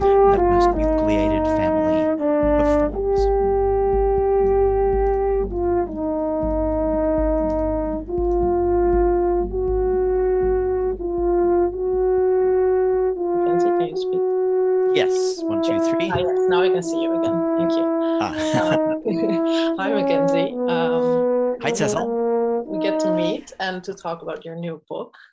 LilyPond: \new Staff \with { instrumentName = "horn" } { \time 4/4 \tempo 4 = 82 g'8 f'8 dis'2 d'4 | g'2.~ g'8 f'8 | dis'2. f'4~ | f'4 fis'2 f'4 |
fis'2 f'4 fis'4~ | fis'4 e'4 fis'4 e'4~ | e'4 dis'4 e'4 cis'4 | b4. ais16 gis16 ais4 dis'4 | }